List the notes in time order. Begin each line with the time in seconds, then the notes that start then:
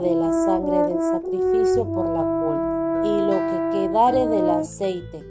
0.00 E4
0.61 D4
0.89 E4
1.23 F#4
1.83 E4
4.07 D#4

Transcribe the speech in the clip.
de la sangre del sacrificio por la culpa. Y lo que quedare del aceite